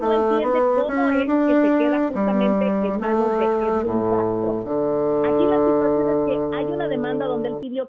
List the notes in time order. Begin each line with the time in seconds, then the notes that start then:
0.00 A3
0.41 B3
0.87 C#4
1.26 D4
2.14 G3
3.00 A3
3.85 A2
4.64 D3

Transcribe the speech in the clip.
no entiende cómo es que se queda justamente en manos de Edwin Castro. Aquí la situación es que hay una demanda donde él pidió